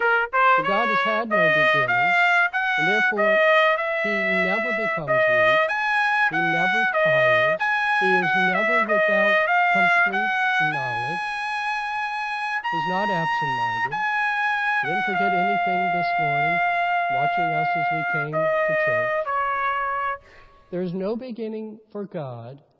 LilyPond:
\new Staff \with { instrumentName = "trumpet" } { \time 4/4 \tempo 4 = 95 ais'8 c''8 cis''4 dis''4 f''4 | fis''4 dis''4 e''2 | dis''4 gis''4 fis''4 dis''4 | gis''4 fis''8 e''8 dis''4 f''4 |
fis''4 gis''2. | ais''2 gis''4. fis''8 | f''1~ | f''4 dis''4. cis''4. | }